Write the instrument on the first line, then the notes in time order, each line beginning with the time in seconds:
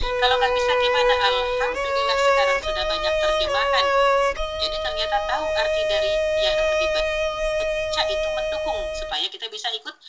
violin
0.02 B4
1.74 C#5
2.62 D#5
3.47 C#5
4.36 D#5